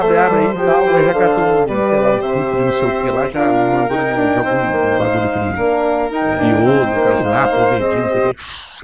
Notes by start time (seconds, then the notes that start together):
0.00 A3 A4 C5 E5
0.28 G3
0.53 F3 G4 G5
0.85 E3
1.11 D3 A4 F5
1.66 G3 G4 B4 D5
2.20 C3 C5 E5
2.77 C4
3.33 D4 F4 A#4 F5
3.89 D#4 G5
4.15 D4
4.42 C4 C5
4.72 A#3
4.99 G#3 F5
5.55 A#3 D4 A#4
6.09 D#4 G5
6.37 D4
6.64 C4 C5
6.94 A#3
7.22 G#3 F5
7.50 A#3
7.77 C4 G#4 D#5
8.09 G4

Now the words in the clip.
abre, abre aí e tal. Ele já catou um, sei lá, um tufo de não sei o que lá, já mandou na minha. Jogou um, uns bagulho aquele. Iodo, Sei cara. lá, povedinho, não sei o que.